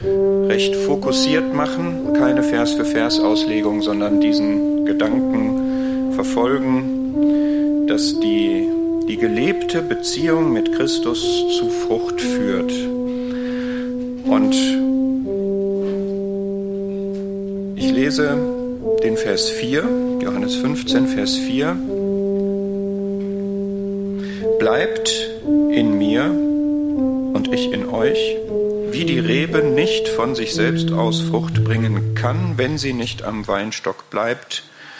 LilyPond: \new Staff \with { instrumentName = "tuba" } { \time 4/4 \tempo 4 = 59 g4 c'4 d'4 dis'4 | d'4 c'2 d'4 | e'4 f'4 e'4 f'4 | b2 c'4 g4~ |
g4. c'8 b8 a4 b8~ | b8 c'4 g2~ g8 | a4 d'4. c'8 b8 a8 | gis8 e8 a4 e4 a,4 | }